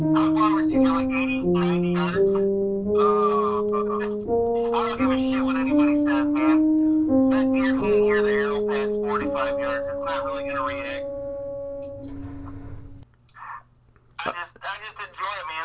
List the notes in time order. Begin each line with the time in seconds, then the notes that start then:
0.00 D#4
0.73 C4
1.42 F3
2.14 G3
2.84 G#3
4.27 A#3
4.98 C4
5.68 D4
6.37 D#4
7.08 C4
7.80 G#3
9.21 C#4